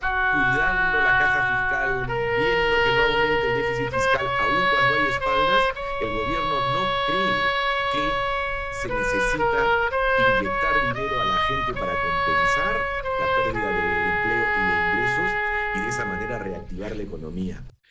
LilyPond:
\new Staff \with { instrumentName = "oboe" } { \time 4/4 \tempo 4 = 115 fis'1 | ais'2.~ ais'8 c''8 | cis''2 c''4 cis''4~ | cis''1~ |
cis''4 b'4 ais'4 c''4 | cis''4 dis''4. cis''4.~ | cis''4 c''4 gis'2~ | gis'1 | }